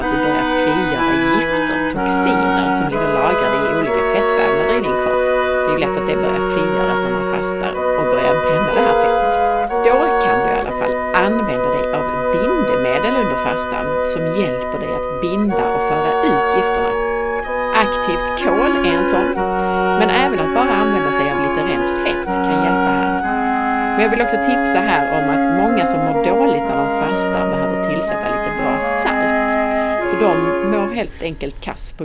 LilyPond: <<
  \new Staff \with { instrumentName = "flute" } { \time 4/4 \tempo 4 = 62 fis''4 gis''4 fis''4 e''4~ | e''4 dis''4 cis''2 | dis''4 f''4 fis''4 dis''4~ | dis''1 |
fis''4. gis''2~ gis''8 | fis''4 gis''2 fis''4~ | fis''4 f''2. | dis''4. cis''8 dis''4 cis''4 | }
  \new Staff \with { instrumentName = "oboe" } { \time 4/4 b'2 ais'4 b'4 | cis''4 b'4 ais'2 | b'2 cis''4 b'4~ | b'1 |
cis''2 dis''4 cis''8 b'8 | ais'4 cis''4. b'8 ais'4 | gis'2. ais'4~ | ais'4 gis'2. | }
  \new Staff \with { instrumentName = "clarinet" } { \time 4/4 dis'4 e'8 dis'8 cis'4 gis'4 | fis'1~ | fis'4 gis'4 fis'2~ | fis'1~ |
fis'2. f'4 | fis'2 f'4 cis'4 | c'4 cis'2.~ | cis'4. c'16 ais16 c'4 f'4 | }
  \new Staff \with { instrumentName = "bassoon" } { \time 4/4 b4 e4 fis4 gis4 | ais4 b4 fis2 | b4 ais8 gis8 ais4 b4~ | b1 |
ais2 b4 cis'4 | fis4 cis'4 cis4 fis4 | gis4 cis4 cis'8 c'8 ais8 gis8 | fis4 gis2 cis4 | }
>>